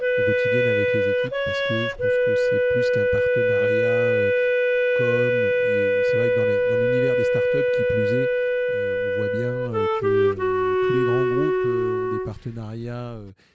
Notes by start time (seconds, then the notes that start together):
0.00 B4
1.30 C#5
1.99 B4
9.72 A4
10.01 G4
10.36 F#4